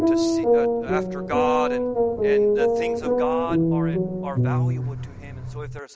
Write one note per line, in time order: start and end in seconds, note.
0.00 0.43 E4
0.43 0.87 A#3
0.87 1.31 F#3
1.32 1.95 B3
1.95 2.16 A#3
2.17 2.57 G#3
2.57 3.01 A#3
3.04 3.47 B3
3.50 3.92 E3
3.92 4.35 F#3
4.35 4.78 B2